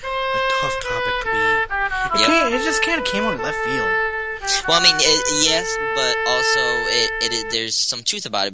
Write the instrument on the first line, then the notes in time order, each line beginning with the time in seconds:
oboe
0.02 C5
0.83 B4
1.24 A4
1.69 G4
1.89 F#4
2.09 E4
2.50 A4
2.96 B4
3.37 A4
4.41 G4
4.62 F#4
5.03 B4
5.45 A4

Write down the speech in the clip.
a tough topic to be. It Yep. came, It just kind of came out of left field. Well, I mean, it, yes, but also it, it, it there's some truth about it